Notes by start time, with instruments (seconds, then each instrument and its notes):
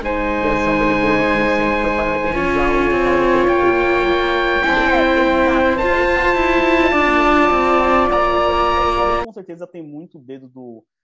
0.00 cello G#3, viola D#4, flute C5, oboe G#5
2.33 cello C#4, viola F4, flute C#5
2.91 cello C4
3.47 cello A#3, oboe G5
4.63 cello C4, viola E4, flute C5
5.76 viola F4, cello F4, oboe A5
6.35 cello E4
6.91 cello D4, flute D5
7.50 cello C4
8.11 cello A#3, oboe A#5